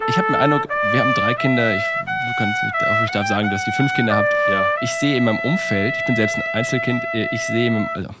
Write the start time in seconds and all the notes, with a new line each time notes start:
0.00 A4
0.69 D5
1.37 E5
2.06 F#5
2.73 E5
3.07 F#5
3.20 G5
3.42 F#5
4.09 D5
4.76 E5